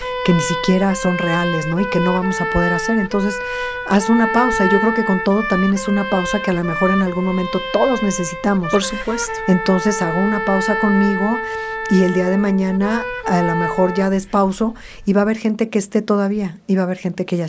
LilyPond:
\new Staff \with { instrumentName = "oboe" } { \time 4/4 \tempo 4 = 136 b'2 c''2 | b'4 a'2 b'4~ | b'4 a'2. | d''4 c''2 d''4 |
c''2.~ c''8 d''8 | c''8 ais'8 a'2.~ | a'1~ | a'4 b'4 a'2 | }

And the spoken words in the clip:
que ni siquiera son reales, ¿no? Y que no vamos a poder hacer. Entonces, haz una pausa. Y yo creo que con todo también es una pausa que a lo mejor en algún momento todos necesitamos. Por supuesto. Entonces, hago una pausa conmigo y el día de mañana a lo mejor ya despauso y va a haber gente que esté todavía y va a haber gente que ya